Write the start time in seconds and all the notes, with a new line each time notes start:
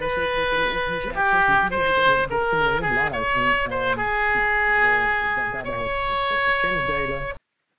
0.00 B4
1.14 G4
1.71 C5
2.29 A#4
2.81 G#4
3.12 C#5
3.70 C5
3.96 G#4
5.64 C#5